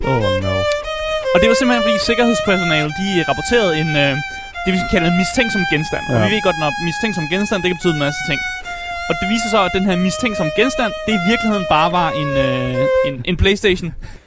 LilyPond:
\new Staff \with { instrumentName = "violin" } { \time 4/4 \tempo 4 = 146 ais'8 c''8 d''4 dis''4 c''4 | d''4 dis''4 f''4 g''4~ | g''2. f''4~ | f''4 g''4 gis''2~ |
gis''2. fis''4~ | fis''4 f''2. | dis''2. f''4 | dis''4 cis''2 c''4 | }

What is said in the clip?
Oh no. Og det var simpelthen, fordi sikkerhedspersonalet, de rapporterede en, øh, det vi kalder en mistænksom genstand. Ja. Og vi ved godt, når mistænksom genstand, det kan betyde en masse ting. Og det viser så, at den her mistænksom genstand, det i virkeligheden bare var en, øh, en, en Playstation